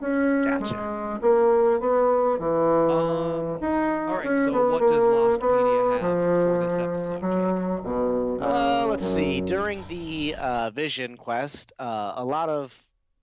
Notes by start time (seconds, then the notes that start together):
0.00 C#4
0.59 G#3
1.21 A#3
1.80 B3
2.38 E3
3.60 D#4
4.23 C#4
4.51 B3
4.78 A#3
5.40 B3
6.00 F3
7.21 F#3
7.83 B2
8.39 C#3
8.99 F#2